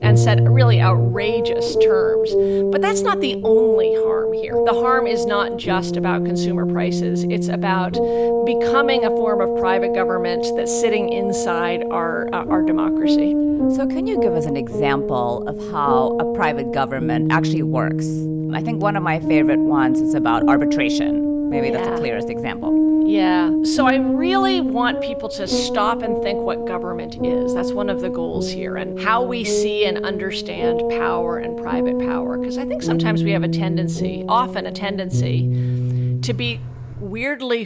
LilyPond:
\new Staff \with { instrumentName = "tuba" } { \time 4/4 \tempo 4 = 53 ais,4 ais8 a8 g4 a4 | ais4 f2 ais4~ | ais2. dis'8 d'8 | c'8 ais8 gis4 ais4 dis4~ |
dis4 dis'4 d'4 ais4 | dis'4 c'4 cis'8 b8 ais4 | b4 fis4 gis4 ais4 | b4 e4 fis4 b,4 | }